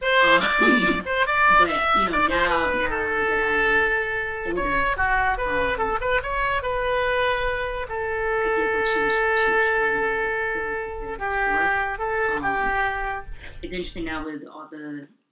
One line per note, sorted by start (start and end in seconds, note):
0.01 0.40 C5
0.40 1.02 D5
1.05 1.26 C5
1.26 1.67 D5
1.67 2.09 E5
2.12 2.29 D5
2.29 2.49 C5
2.49 2.89 B4
2.89 4.55 A4
4.55 4.96 C#5
4.96 5.37 F#4
5.37 5.78 B4
5.78 5.98 A4
6.00 6.21 B4
6.22 6.62 C#5
6.62 7.86 B4
7.88 11.18 A4
11.18 11.98 G4
11.98 12.39 A4
12.42 13.25 G4